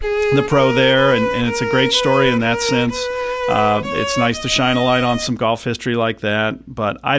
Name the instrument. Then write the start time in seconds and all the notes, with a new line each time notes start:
violin
0.02 G#4
0.49 A#4
0.95 B4
1.44 A#4
1.91 B4
2.40 A#4
2.89 B4
3.82 C#5
4.32 D#5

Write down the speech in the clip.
the pro there, and, and it's a great story in that sense. Uh, it's nice to shine a light on some golf history like that, but I